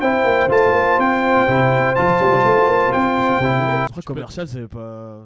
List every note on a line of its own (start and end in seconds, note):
0.00 0.24 C4
0.00 0.49 E4
0.00 3.65 C5
0.00 0.49 G5
0.24 0.48 A#3
0.48 0.72 A3
0.48 1.46 F4
0.48 1.00 A5
0.72 0.96 A#3
0.98 1.47 C4
0.98 1.95 G5
1.47 1.96 C3
1.47 1.95 E4
1.95 2.19 F3
1.95 3.42 F4
1.95 2.92 A5
2.19 2.43 G3
2.45 2.67 A3
2.67 2.91 A#3
2.92 3.39 C4
2.92 3.87 G5
3.39 3.87 C3
3.39 3.87 E4
3.65 3.87 A#4